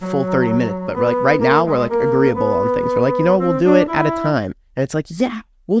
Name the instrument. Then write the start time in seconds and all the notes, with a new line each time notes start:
bassoon
0.01 F#3
0.93 B3
1.39 A#3
1.66 G#3
1.89 A#3
2.34 B3
3.38 C4
3.64 D4
3.87 E4